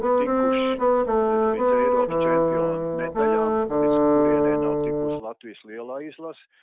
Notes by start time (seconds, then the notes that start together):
0.00 B3
0.25 C4
0.78 B3
1.06 A3
1.56 B3
2.07 E3
3.14 A3
3.68 D3